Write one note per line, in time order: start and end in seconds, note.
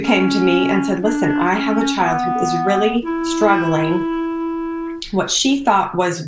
0.00 1.00 C#4
1.00 1.50 D4
1.51 1.98 C#4
1.98 2.98 B3
3.02 5.02 E4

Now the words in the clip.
came to me and said listen i have a child who is really struggling. What she thought was